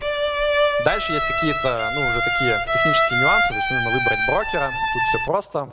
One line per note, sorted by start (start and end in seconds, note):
0.01 0.87 D5
0.87 1.75 E5
1.78 2.66 F5
2.66 3.09 E5
3.09 3.51 F5
3.51 4.39 G5
4.40 5.28 A5